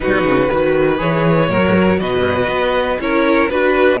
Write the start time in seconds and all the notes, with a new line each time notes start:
0.00 B2 D#4 F#4 B4
0.23 C#3
0.51 D#3 F#4 B4
0.98 E3 G#4 C#5
1.49 F#3 F#4 A#4
1.99 B2 B4 D#5
2.48 B3
2.99 C#4 E4 A#4 C#5
3.48 D4 F#4 B4